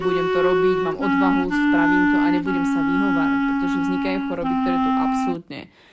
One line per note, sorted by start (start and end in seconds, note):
0.00 0.96 F#4
0.98 1.46 C#4
1.47 2.43 D4
2.43 4.38 C#4
4.41 5.35 C4